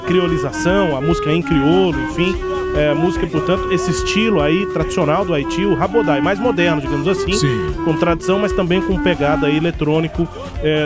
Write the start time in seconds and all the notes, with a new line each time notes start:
0.00 F#4
0.48 D#4
0.97 G#4
1.40 C#4
1.88 D#4
2.13 F4
2.37 F#4
2.82 E4
3.29 F#4
5.40 E4
5.88 D4
6.33 C#4
6.55 D4
6.81 E4
7.04 F#4
7.16 G4
7.28 F#4
7.73 E4
8.18 F#4
8.71 E4
8.92 D4
9.16 C#4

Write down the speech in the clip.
criolização, a música em crioulo, enfim. É, música, portanto, esse estilo aí tradicional do Haiti, o Rabodai, mais moderno, digamos assim, Sim. com tradição, mas também com pegada aí eletrônico é,